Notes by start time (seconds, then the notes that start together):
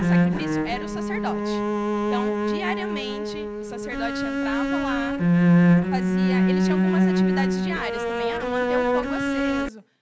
0.00 F3
0.38 D#3
0.68 G#3
3.91 C#4
5.18 F3
5.82 F#3
7.76 A#3
8.41 B3
9.04 C#4